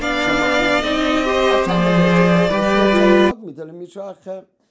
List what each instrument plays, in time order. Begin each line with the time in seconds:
0.00 cello B3, viola D4, violin D5 F5
0.81 cello C4, viola D#4, violin D#5
1.24 viola G4, violin C5
1.65 cello F3, viola G#4, violin D5
2.49 cello G3, viola G4, violin B4
2.91 viola F4